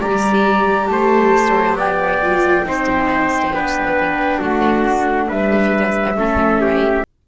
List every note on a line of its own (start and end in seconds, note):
0.00 0.89 G3
0.00 2.21 G4
0.00 0.88 D5
0.00 0.87 A#5
0.87 1.73 A3
0.87 1.76 C5
0.87 1.75 A5
1.73 2.61 B3
1.73 2.65 D5
1.73 4.42 G5
2.22 2.65 F4
2.64 3.52 C4
2.64 3.53 D#4
2.64 3.54 C5
3.53 4.41 B3
3.53 6.17 D4
3.53 4.39 B4
4.39 5.29 A3
4.39 5.27 F#4
4.39 5.30 F#5
5.28 6.17 G3
5.28 6.16 B4
5.28 7.04 E5
6.17 7.04 A3
6.17 7.04 C#4
6.17 6.61 A4
6.61 7.04 G4